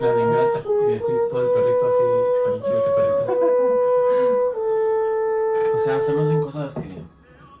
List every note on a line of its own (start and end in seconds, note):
0.00 0.63 A#4
0.65 0.98 G#4
1.00 1.30 A#4
1.30 2.61 B4
2.61 3.25 C#5
3.25 4.53 B4
4.53 6.49 A4